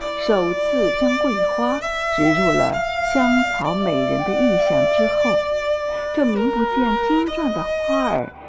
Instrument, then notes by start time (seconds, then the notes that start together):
violin
0.00 D5
1.81 E5
2.73 F5
3.64 D5
6.35 A#4
7.27 D#5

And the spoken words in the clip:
首次将桂花植入了香草美人的意象之后，这名不见经传的花儿，